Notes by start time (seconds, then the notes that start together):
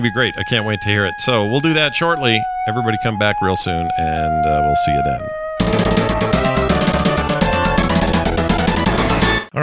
0.00 G#5
2.07 F#5
3.11 G#5
3.64 F#5
4.15 F5
5.17 D#5
7.26 C#5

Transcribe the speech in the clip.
be great. I can't wait to hear it. So we'll do that shortly. Everybody come back real soon, and uh, we'll see you then. All